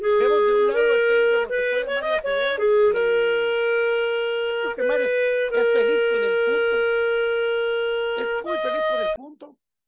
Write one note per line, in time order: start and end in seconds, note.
0.00 0.73 G#4
0.73 1.46 A#4
1.49 1.85 B4
1.86 2.01 C#5
2.01 2.20 D#5
2.23 2.58 C#5
2.58 2.93 G#4
2.93 4.76 A#4
4.77 5.50 B4
5.50 8.43 A#4
8.44 9.16 D#5